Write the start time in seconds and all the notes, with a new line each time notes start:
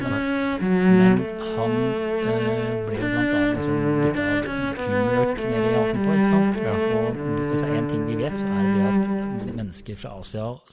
0.00 C#4
0.60 F#3
1.17 A3
3.00 D4
3.55 D3
4.14 D4
4.46 C#4
4.76 B3
5.37 A3
5.94 G3
6.54 A3
7.13 D3
8.28 G3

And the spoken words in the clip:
Men, Nei. Men han eh, ble jo blant annet liksom dytta av kumjølk nedi i halsen på, ikke sant? Ja. Og det, hvis det er én ting vi vet, så er det det at mennesker fra Asia